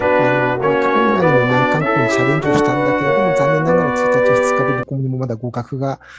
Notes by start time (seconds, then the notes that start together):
0.00 B3 D4 F#4 B4
0.58 A#3 C#4 C#5
1.18 B3 D5
1.24 B3
1.50 D4
1.80 C#4 E4 A4 E5
2.10 G4
2.41 D4 F#4 A4 F#5
2.72 B4
3.00 A#3 C#5
3.61 B3 B4
3.67 D5
4.22 G4